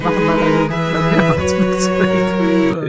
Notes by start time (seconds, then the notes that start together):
0.00 G#3 D#4 G#4 B4
0.35 A#4
0.67 E3 G#4 B4 E5
1.37 F#3 F#4 C#5
2.06 A#4
2.39 E4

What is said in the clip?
machen mal eine, ein Wehrmachtsflugzeug. Und, äh,